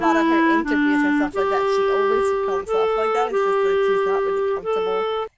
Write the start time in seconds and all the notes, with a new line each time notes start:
0.00 E4
0.63 D4
1.33 G4
2.66 A4
3.30 G4
4.62 A4